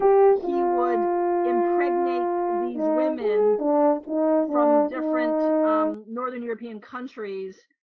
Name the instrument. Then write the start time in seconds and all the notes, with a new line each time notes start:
horn
0.00 G4
0.43 F4
2.74 D#4
3.20 G#4
3.58 D4
4.06 D#4
4.48 D4
4.91 D#4